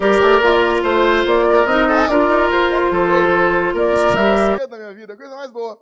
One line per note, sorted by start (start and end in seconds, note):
0.00 0.20 G3
0.00 0.41 G4
0.00 0.82 A#4
0.00 0.83 D5
0.21 0.40 A3
0.40 0.81 A#3
0.40 1.67 F4
0.82 1.25 A3
0.82 1.45 C5
0.82 1.26 C5
1.25 1.65 A#3
1.25 1.66 D5
1.49 1.88 A#4
1.65 2.06 C4
1.65 2.09 D#4
1.65 2.07 D#5
1.88 2.08 A4
2.07 2.28 D4
2.07 4.18 F4
2.07 2.92 A#4
2.07 2.49 D5
2.28 2.49 D#4
2.49 2.91 F4
2.49 3.76 C5
2.91 3.73 F3
2.91 3.74 A4
3.73 4.15 A#3
3.73 4.57 A#4
3.73 4.15 D5
4.15 4.57 G3
4.15 4.58 G4
4.15 4.57 E5